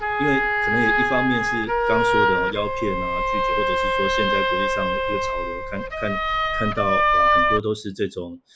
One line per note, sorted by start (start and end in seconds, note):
0.00 1.67 G#4
1.67 2.52 A#4
2.54 5.90 C5
5.90 6.75 D#5
6.76 7.60 D5